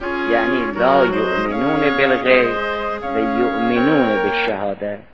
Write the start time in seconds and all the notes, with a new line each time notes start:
0.00 C#4 F4 G#4 C#5
0.74 F#3 F#4 A#4
1.11 C5 D#5
1.47 C#4 G#4 C#5 F5
2.24 G#3 C5 D#5
3.00 C#4 C#5 F5
3.74 C4 A#4 G5
4.14 A#3